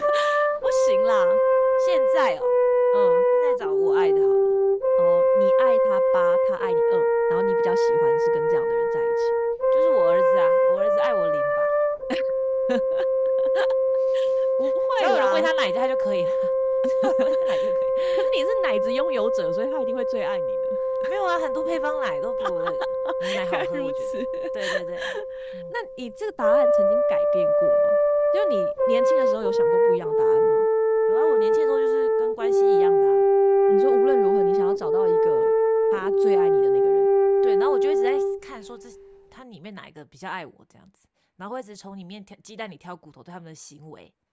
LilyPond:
\new Staff \with { instrumentName = "horn" } { \time 4/4 \tempo 4 = 50 d''8 c''4. b'4 g'4 | c''4. ais'2~ ais'8 | c''4 d''4 c''2~ | c''1~ |
c''1~ | c''2 d''2 | c''8 ais'8 a'2 g'4~ | g'4 a'4 g'2 | }